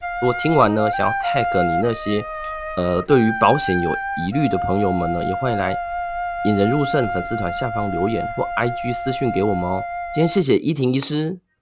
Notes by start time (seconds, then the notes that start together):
0.01 F5
0.62 D#4
0.77 F5
0.92 G5
1.23 F5
1.82 D#5
3.07 G5
4.31 F5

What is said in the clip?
如果听完呢，想要 tag 你那些 呃对于保险有疑虑的朋友们呢，也欢迎来 引人入胜粉丝团下方留言或 IG 私讯给我们哦。今天谢谢依婷医师，